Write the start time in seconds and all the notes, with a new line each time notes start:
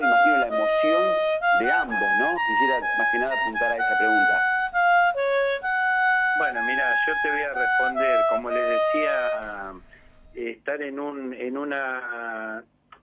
0.00 F5
0.49 D#5
1.40 F5
1.62 F#5
1.89 G#5
2.36 A#5
2.81 G#5
3.29 A#5
3.53 G#5
3.77 F#5
4.72 F5
5.14 C#5
5.61 F#5
6.53 G#5
7.53 F#5
7.94 E5
8.48 D#5